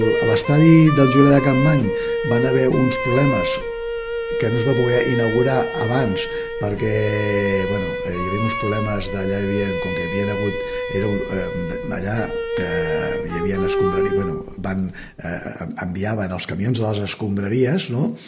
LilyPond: \new Staff \with { instrumentName = "viola" } { \time 4/4 \tempo 4 = 133 ais'4 c''4 d''4 c''4 | ais'2 c''2 | ais'1~ | ais'2. b'4~ |
b'2 cis''2 | b'1~ | b'2. ais'4~ | ais'4. gis'8 g'2 | }